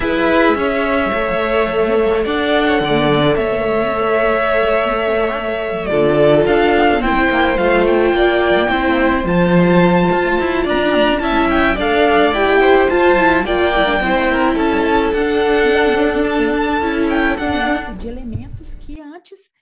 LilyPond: <<
  \new Staff \with { instrumentName = "violin" } { \time 4/4 \tempo 4 = 107 e''1 | fis''2 e''2~ | e''2~ e''8 d''4 f''8~ | f''8 g''4 f''8 g''2~ |
g''8 a''2~ a''8 ais''4 | a''8 g''8 f''4 g''4 a''4 | g''2 a''4 fis''4~ | fis''4 a''4. g''8 fis''4 | }
  \new Staff \with { instrumentName = "violin" } { \time 4/4 b'4 cis''2. | d''8. cis''16 d''4 cis''2~ | cis''2~ cis''8 a'4.~ | a'8 c''2 d''4 c''8~ |
c''2. d''4 | e''4 d''4. c''4. | d''4 c''8 ais'8 a'2~ | a'1 | }
  \new Staff \with { instrumentName = "viola" } { \time 4/4 gis'2 a'2~ | a'1~ | a'2~ a'8 f'4.~ | f'8 e'4 f'2 e'8~ |
e'8 f'2.~ f'8 | e'4 a'4 g'4 f'8 e'8 | f'8 e'16 d'16 e'2 d'4~ | d'2 e'4 d'4 | }
  \new Staff \with { instrumentName = "cello" } { \time 4/4 e'4 cis'4 a2 | d'4 d4 a2~ | a2~ a8 d4 d'8~ | d'8 c'8 ais8 a4 ais4 c'8~ |
c'8 f4. f'8 e'8 d'4 | cis'4 d'4 e'4 f'4 | ais4 c'4 cis'4 d'4~ | d'2 cis'4 d'4 | }
>>